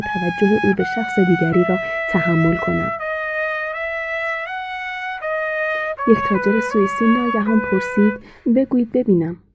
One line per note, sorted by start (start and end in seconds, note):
0.00 0.74 G#5
0.78 1.52 F#5
1.52 2.99 E5
2.99 3.73 D#5
3.73 4.46 E5
4.46 5.20 F#5
5.21 5.95 D#5
5.97 6.34 C#5
6.34 6.70 B4
6.70 7.44 C#5
7.46 8.20 B4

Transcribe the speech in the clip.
توجه او به شخص دیگری را تحمل کنم. یک تاجر سوئیسی ناگهان پرسید بگویید ببینم